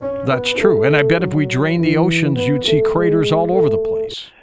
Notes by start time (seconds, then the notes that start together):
0.01 C#4
0.29 B3
0.59 A3
1.18 F#3
1.77 E3
2.35 B3
2.66 A3
2.94 G#3
3.51 A3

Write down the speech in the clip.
That's true. And I bet if we drained the oceans, you'd see craters all over the place.